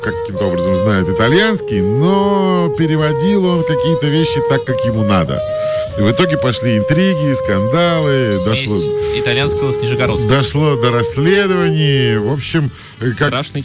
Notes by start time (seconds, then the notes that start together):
0.00 A#4
0.33 C5
0.95 A#4
1.56 G#4
2.80 A#4
3.42 B4
4.02 A#4
4.66 C5
4.95 C#5
5.27 D#5
5.90 C#5
6.51 C5
8.65 G#4
10.54 A#4
11.15 G#4
11.45 G4
11.76 G#4